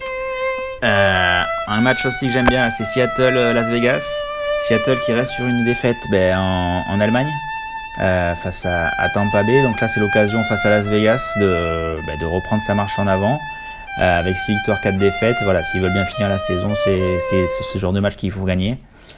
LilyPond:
\new Staff \with { instrumentName = "violin" } { \time 4/4 \tempo 4 = 108 c''4. d''8 e''4 fis''4 | g''4 e''2 d''4~ | d''4. g''4 a''4.~ | a''2.~ a''8 g''8~ |
g''8 a''4 g''4 f''4 e''8~ | e''4. a''2~ a''8~ | a''4 g''2 f''4 | g''8 f''8 dis''4 d''8 c''4. | }